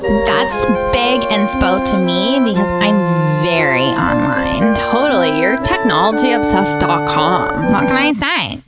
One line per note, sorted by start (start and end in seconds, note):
0.00 0.51 G3
0.00 0.49 A#3
0.00 0.51 C#5
0.00 0.51 A#5
0.49 1.02 G#3
0.49 2.01 F4
0.49 1.00 C5
0.49 0.75 G#5
0.75 2.53 G5
1.00 1.52 A#3
1.00 1.51 C#5
1.52 2.52 C4
1.52 4.07 C5
2.02 2.53 E4
2.52 3.54 F3
2.52 5.09 F4
2.52 4.58 A5
3.57 3.80 F4
3.80 4.06 E4
4.06 4.32 D4
4.06 5.08 D5
4.34 4.59 C4
4.59 5.08 A#3
4.59 5.61 G5
5.08 5.58 C4
5.08 6.11 E4
5.08 5.33 C5
5.33 5.59 A#4
5.60 6.10 C#4
5.60 7.62 A4
5.60 6.11 A5
6.10 6.60 D4
6.10 8.11 D4
6.10 7.61 F#5
6.60 7.10 D3
7.14 7.62 C#4
7.61 8.11 B3
7.61 8.11 B4
7.61 8.11 G5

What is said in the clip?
That's big inspo to me because I'm very online. Totally. You're technologyobsessed.com. What can I say?